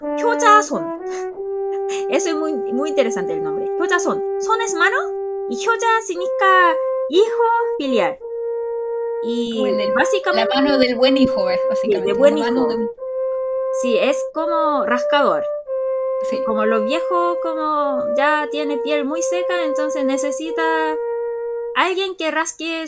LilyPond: \new Staff \with { instrumentName = "horn" } { \time 4/4 \tempo 4 = 88 d'4 e'8 fis'8 g'2~ | g'1~ | g'4 c''4. ais'4 c''8 | ais'2 c''4 d''4 |
c''4. ais'4. c''4~ | c''4 d''2 c''4~ | c''2 d''4 ais'4 | c''2 ais'2 | }